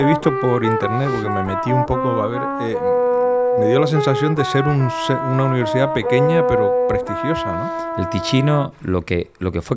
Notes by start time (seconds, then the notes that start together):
0.00 D4
0.24 G4
0.62 A4
0.81 F#4
1.05 G4
1.25 F#4
1.47 E4
1.66 D4
1.90 C4
2.30 C#4
2.70 B3
3.93 G#4
4.36 F#4
4.78 E4
5.59 D#4
6.03 B3
7.06 E4